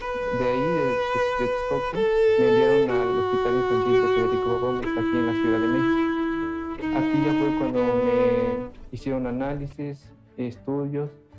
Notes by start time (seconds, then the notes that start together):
0.00 B4
1.95 A4
2.89 F#4
4.84 E4
6.80 D#4
7.73 B3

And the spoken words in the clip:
de ahí, de, Texcoco, me enviaron al Hospital Infantil de Federico Gómez, aquí en la Ciudad de México. Aquí ya fue cuando me hicieron análisis, estudios